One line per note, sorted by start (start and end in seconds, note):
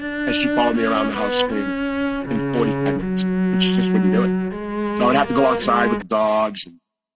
0.00 0.75 D4
0.75 1.12 C#4
1.13 1.50 B3
1.50 2.25 C#4
2.25 3.00 C#3
3.01 4.51 F#3
4.51 5.23 G#3
5.23 5.61 A#3
5.62 6.00 G#3